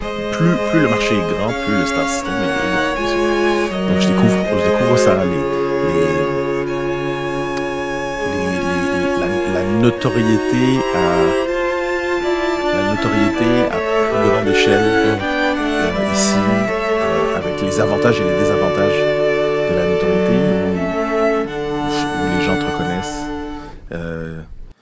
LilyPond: <<
  \new Staff \with { instrumentName = "violin" } { \time 4/4 \tempo 4 = 81 dis''2 f''4 fis''4 | gis''4 dis''2 cis''4~ | cis''4 gis''2.~ | gis''4. ais''2 a''8~ |
a''2~ a''8 e''4 fis''8~ | fis''8 g''8 fis''8 e''2 d''8~ | d''1 | e''4 fis''2. | }
  \new Staff \with { instrumentName = "violin" } { \time 4/4 c''2 cis''2~ | cis''2 c''4 gis'4~ | gis'4 cis''2.~ | cis''2~ cis''8 c''4.~ |
c''8 d''4 e''8 d''8 cis''8 b'8 a'8~ | a'8 d''2 cis''4 a'8~ | a'1~ | a'1 | }
  \new Staff \with { instrumentName = "viola" } { \time 4/4 gis'2. cis'8 dis'8 | f'4 ais'4 gis'8 fis'8 f'4~ | f'2. gis8 f'8~ | f'4. fis'4 g'4 f'8~ |
f'4. e'4 a'8 g'8 fis'8 | e'8 d'4 b'4 a'8 g'8 fis'8~ | fis'1 | cis'4 d'2. | }
  \new Staff \with { instrumentName = "cello" } { \time 4/4 gis2 cis'4 ais4 | gis4 fis4 gis4 cis4~ | cis2.~ cis8 cis'8~ | cis'8 ais4 dis'4 e'4 f'8~ |
f'8 e'8 d'8 cis'8 b8 a4 d'8 | cis'8 b8 a8 g4 a4 d8~ | d2. fis4 | a4 d2. | }
>>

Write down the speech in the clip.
plus, plus le marché est grand, plus le star system est, est grand, bien sûr. Donc, je découvre, je découvre ça, les, les, les, les, la, la notoriété à la notoriété à plus grande échelle Mhm. euh, ici, euh, avec les avantages et les désavantages de la notoriété, où, où, les gens te reconnaissent. Euh,